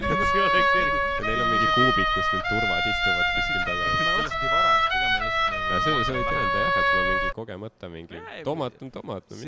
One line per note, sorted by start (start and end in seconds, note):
0.01 1.22 C#5
1.22 2.43 D#5
2.43 3.65 F5
3.65 4.27 D#5
4.30 4.90 E5
4.90 5.20 F#5
5.20 5.50 E5
5.50 6.12 D#5
6.13 7.32 C#5